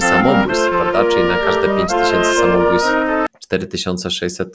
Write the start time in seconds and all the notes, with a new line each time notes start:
0.00 F3 C4 A4 F5
0.23 G3 A#4
0.47 A3 F4 C5
0.70 F3 A4
0.92 A#3 A#4 D5
1.40 A3 G4
1.63 G3 D#5
1.88 A3 F4 C5 F5
2.10 D#5
2.34 A#3 D5
2.58 A#4
2.80 C4 D#4 D#5
3.07 A4